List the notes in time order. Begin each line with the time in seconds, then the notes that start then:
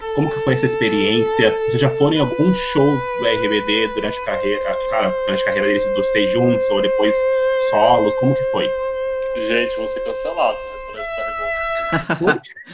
0.00 A4
2.14 B4
4.29 C5
10.96 E5